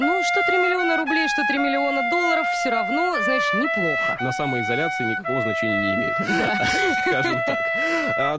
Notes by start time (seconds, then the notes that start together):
0.00 F5
0.77 F#5
1.06 G#5
1.56 F5
3.13 D5
3.63 E5
4.18 F#5
5.23 E5
6.26 F#5
7.29 E5